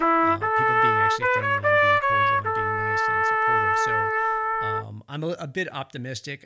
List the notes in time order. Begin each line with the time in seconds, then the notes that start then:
0.00 E4
0.41 A4
1.20 B4
1.41 C#5
1.63 D5
2.01 C#5
2.45 A4